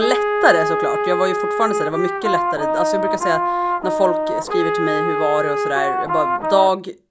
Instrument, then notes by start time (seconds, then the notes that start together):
trombone
0.00 G#4
1.92 G4
2.24 F4
2.59 D#4
3.20 F4
3.81 D#4
4.50 G#4
5.74 F#4
6.08 F4
6.41 D#4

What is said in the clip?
lättare såklart. Jag var ju fortfarande så det var mycket lättare. Alltså jag brukar säga när folk skriver till mig hur var det och sådär. Jag bara dag